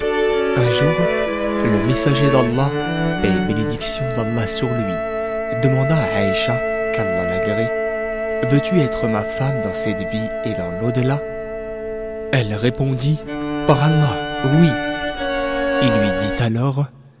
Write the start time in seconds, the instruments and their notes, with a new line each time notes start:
0.00 cello D4, viola F#4, violin A4 D5
0.32 cello C#4
0.63 cello B3, violin B4
0.97 cello A3
1.25 cello G#3, viola E4
1.86 cello A3, violin A4 C#5
2.52 cello D3, viola D4, violin F#5
2.86 cello E3
3.16 cello F#3
3.46 cello D3
3.79 cello A3, viola C#4, violin E5
13.25 cello D3, viola D4, violin F#5
14.55 cello D4
15.15 cello A#3, viola C#4, violin C#5